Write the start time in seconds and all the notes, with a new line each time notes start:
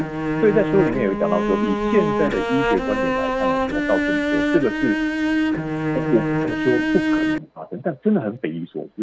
0.00 D#3
0.93 G#3
2.32 A#3
2.77 C4
3.70 D4
4.61 D#4
5.56 D#3
6.48 D#4